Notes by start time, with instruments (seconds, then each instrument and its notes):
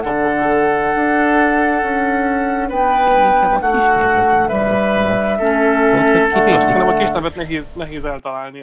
0.00 bassoon D3, clarinet D4, oboe A4, flute F#5
0.95 bassoon D4
1.82 bassoon C#4
2.68 bassoon B3, oboe B4, flute G5
3.60 bassoon A3, oboe F#4, flute F#5
4.48 bassoon G3, oboe B4, flute E5
5.38 bassoon A3, clarinet C#4, oboe A4
6.29 bassoon D3, clarinet A3, flute F#5